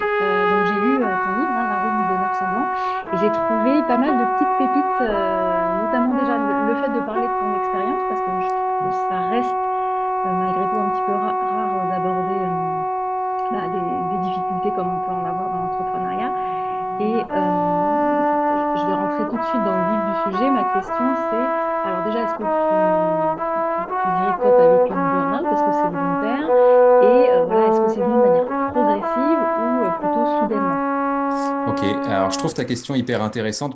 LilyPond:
\new Staff \with { instrumentName = "trombone" } { \time 4/4 \tempo 4 = 59 gis'4 fis'2 e'4 | fis'4 e'4 cis'4 fis'4~ | fis'1~ | fis'1~ |
fis'4 d'2 e'4 | fis'8 e'4. dis'4 e'8 fis'8 | b8 cis'8 d'8 cis'8 b4 a8 b8 | cis'16 d'16 e'4 d'8 cis'2 | }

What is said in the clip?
euh, donc j'ai lu ton livre, hein, La route du bonheur semblant, et j'ai trouvé pas mal de petites pépites, notamment déjà le, fait de parler de ton expérience parce que je trouve que ça reste malgré tout un petit peu rare d'aborder bah, des, difficultés comme on peut en avoir dans l'entrepreneuriat. Et euh, je vais rentrer tout de suite dans le vif du sujet. Ma question, c'est, alors déjà, est-ce que tu, tu, dirais que toi, tu as vécu un burn-out? Est-ce que c'est le bon terme? Et euh, voilà, est-ce que c'est venu de manière progressive ou euh, plutôt soudainement? Ok, alors je trouve ta question hyper intéressante